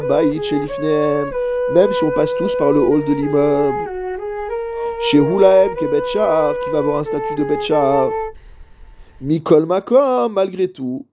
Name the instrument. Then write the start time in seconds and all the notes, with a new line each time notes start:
flute
0.00 B4
0.34 G#4
0.67 C#5
1.31 B4
2.90 A#4
3.21 G#4
3.85 F#4
4.18 G#4
4.49 A#4
5.74 B4
7.04 A4
7.36 G#4
7.70 A4